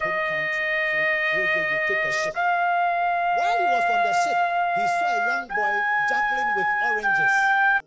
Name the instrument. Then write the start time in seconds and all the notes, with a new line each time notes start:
trumpet
0.00 D#5
2.34 F5
5.48 G#5
7.02 G5